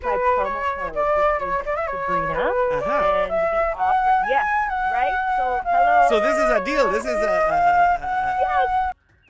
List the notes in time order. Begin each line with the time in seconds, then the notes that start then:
0.02 B4
0.44 C#5
0.95 D5
1.39 C#5
1.65 D5
1.76 E5
1.87 C#5
2.34 B4
2.80 D5
3.28 E5
3.77 F#5
4.23 G#5
4.69 F#5
5.64 F5
6.09 D#5
6.55 C#5
7.03 D#5
7.50 F5
8.00 F#5